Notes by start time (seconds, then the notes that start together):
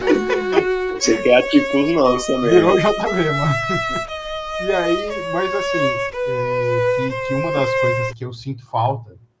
0.00 F#4
0.99 C#5
2.05 D#5
3.05 E5
4.07 D#5
5.09 C#5
6.12 B4
7.09 C5